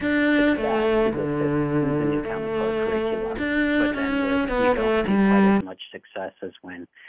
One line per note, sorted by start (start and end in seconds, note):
0.01 0.56 D4
0.56 1.12 A3
1.13 2.24 D3
2.24 3.36 A3
3.38 3.94 D4
3.94 4.48 C#4
4.48 4.76 B3
4.76 5.04 A3
5.07 5.61 G3